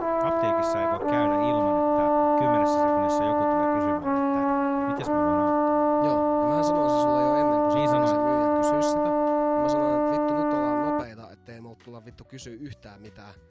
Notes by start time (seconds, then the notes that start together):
0.00 E4
1.01 D4
4.01 C#4
5.04 D4